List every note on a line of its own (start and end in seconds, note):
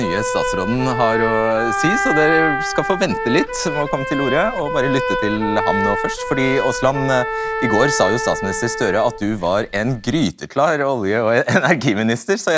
0.00 0.77 B4
0.78 1.55 A4
1.55 3.08 G4
3.08 3.47 A4
3.48 3.85 B4
3.85 4.62 C5
4.64 5.40 B4
5.40 6.16 A4
6.17 6.93 B4
6.93 9.23 A4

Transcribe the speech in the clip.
nye statsråden har å si, så dere skal få vente litt med å komme til orde og bare lytte til ham nå først. Fordi Aasland, i går sa jo statsminister Støre at du var en gryteklar olje- og energiminister, så